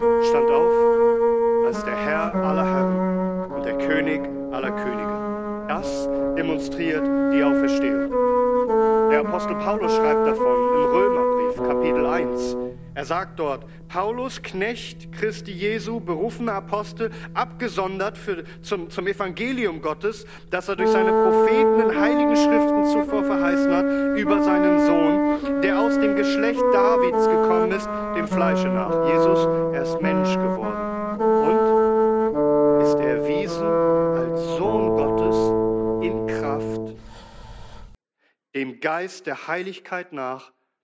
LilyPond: \new Staff \with { instrumentName = "bassoon" } { \time 4/4 \tempo 4 = 52 ais4. gis8 fis4 cis4 | gis4 cis4 cis'4 b8 a8 | gis8 a8 b4 b,4 e4~ | e1~ |
e2 a4 d'4 | cis'4 d'4 cis'4 b8 a8 | gis8 fis8 e4 fis8 gis8 a4 | d4 e4 a,2 | }